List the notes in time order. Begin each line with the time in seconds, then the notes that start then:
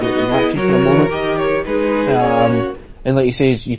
0.00 B3 D#4 F#4 D#5
0.30 E4 G#4
0.54 F#3 F#4 A#4 C#5
0.83 E3
1.09 D#3 G4 D#5
1.37 C#5
1.65 G#3 D#4 G#4 B4
2.18 A#3 C#4 C#5
2.47 F#4